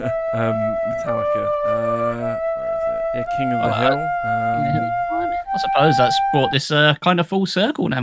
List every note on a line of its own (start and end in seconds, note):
0.00 1.05 E5
1.05 2.14 D5
2.19 3.25 E5
3.25 5.43 F5
5.44 6.53 G5